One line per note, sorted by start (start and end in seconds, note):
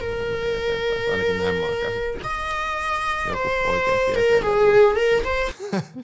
0.00 2.20 A#4
2.23 3.33 D#5
3.33 4.15 C5
4.15 4.42 A#4
4.42 4.96 G#4
4.96 5.23 A#4
5.24 5.51 C5